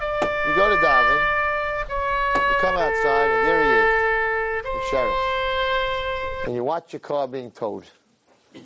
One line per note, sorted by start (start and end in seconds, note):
0.00 1.85 D5
1.88 2.78 C#5
2.78 4.63 A4
4.64 6.48 C5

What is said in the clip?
You go to daven. You come outside, and there he is, the sheriff. And you watch your car being towed.